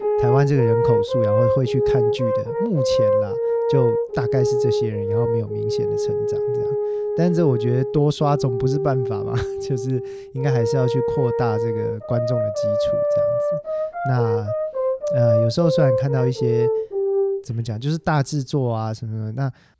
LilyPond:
\new Staff \with { instrumentName = "horn" } { \time 4/4 \tempo 4 = 110 gis'4 ais'4 c''4 gis'4 | c''8 ais'8 c''4 ais'4. gis'8~ | gis'4 ais'4 gis'2~ | gis'2. g'4~ |
g'2. ais'4~ | ais'2 dis''4 d''4~ | d''4 dis''8 f''8 ais'8 dis''8 c''8 d''8~ | d''8 c''4 ais'8 a'4 g'4 | }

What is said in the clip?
台湾这个人口数，然后会去看剧的，目前啦，就大概是这些人，然后没有明显的成长这样。但是这我觉得多刷总不是办法嘛， 就是应该还是要去扩大这个观众的基础这样子。那呃，有时候虽然看到一些怎么讲，就是大制作啊什么什么，那